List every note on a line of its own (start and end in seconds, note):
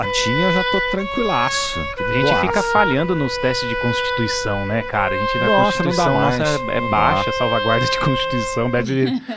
0.01 0.98 B4
0.98 1.96 C#5
1.97 2.46 B4
2.46 2.95 A#4
2.97 4.93 B4
4.93 5.89 C5
5.89 6.38 B4
6.43 8.85 C5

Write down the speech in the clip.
né? latinhas eu já tô tranquilaço. Tô de A gente boaça. fica falhando nos testes de constituição, né, cara? A gente da Nossa, constituição mais, nossa é, é não dá. baixa, salvaguarda de constituição, bebe.